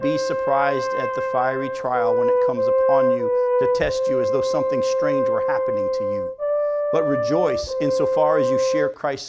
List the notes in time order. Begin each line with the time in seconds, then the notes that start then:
0.00 C5
1.92 B4
2.55 C5
3.18 B4
3.85 C5
6.38 D5
7.67 C5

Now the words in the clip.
be surprised at the fiery trial when it comes upon you to test you as though something strange were happening to you. But rejoice insofar as you share Christ's